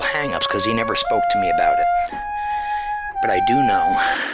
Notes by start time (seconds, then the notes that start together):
0.00 C#5
1.03 F5
2.09 G#5
3.14 G5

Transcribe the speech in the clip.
hangups because he never spoke to me about it. But I do know